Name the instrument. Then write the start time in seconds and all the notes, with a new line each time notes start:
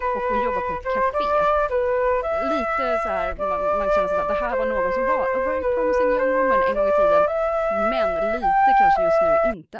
flute
0.00 B4
0.84 C5
1.12 D5
1.69 B4
2.22 E5
3.38 D5
4.50 C5
5.61 B4
6.17 C5
6.74 D5
7.27 E5
8.41 G5
8.96 E5